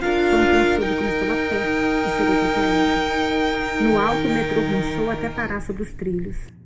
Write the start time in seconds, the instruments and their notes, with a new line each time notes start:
0.00 cello D4, viola F4, violin A#4 F5
0.81 cello D#4, viola D#4, violin G5
3.92 cello D#3